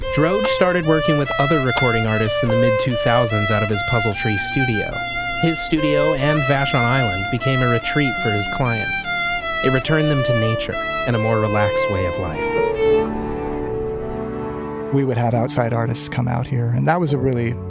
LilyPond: \new Staff \with { instrumentName = "violin" } { \time 4/4 \tempo 4 = 146 c''2 d''4 e''4 | f''4 e''8 d''8 c''4 d''4 | e''4 f''4 g''2 | f''2 c''4 d''8 e''8 |
f''2 e''4 f''4~ | f''4 g''4 f''4 e''4 | d''2 e''4 c''4~ | c''2 ais'4 a'4 | }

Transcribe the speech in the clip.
Droge started working with other recording artists in the mid 2000s out of his Puzzle Tree studio. His studio and Vashon Island became a retreat for his clients. It returned them to nature and a more relaxed way of life. We would have outside artists come out here, and that was a really